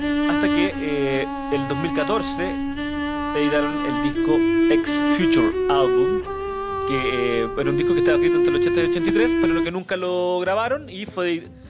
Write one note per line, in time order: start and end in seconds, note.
0.00 0.69 D4
0.71 2.76 C#4
2.76 4.14 D4
4.15 4.84 E4
4.85 5.19 D4
5.19 5.52 E4
5.52 6.21 F#4
6.25 7.62 G4
7.62 8.99 F4
8.99 9.67 E4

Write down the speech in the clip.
hasta que el 2014 editaron el disco X Future Album, que eh, era un disco que estaba escrito entre el 80 y el 83, pero que nunca lo grabaron y fue